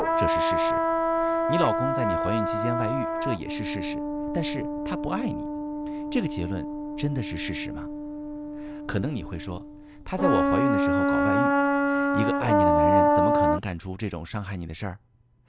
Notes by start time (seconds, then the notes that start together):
0.00 E4
3.38 D4
10.17 C#4
12.47 D4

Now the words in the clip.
这是事实。你老公在你怀孕期间外遇，这也是事实。但是他不爱你，这个结论真的是事实吗？可能你会说，他在我怀孕的时候搞外遇，一个爱你的男人怎么可能干出这种伤害你的事儿？